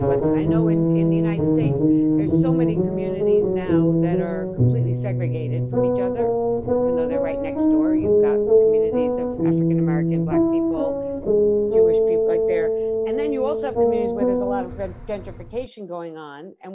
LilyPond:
\new Staff \with { instrumentName = "tuba" } { \time 4/4 \tempo 4 = 131 cis8 dis8 e2 dis8 cis8 | dis4 e4 fis4 gis8 fis8 | e4 fis4 b,2~ | b,8 b4 ais4 b4 cis'8~ |
cis'8 dis'4 gis4 a4 b8~ | b8 e2 e'4 cis'8~ | cis'8 gis4 a2~ a8~ | a2 ais4 b4 | }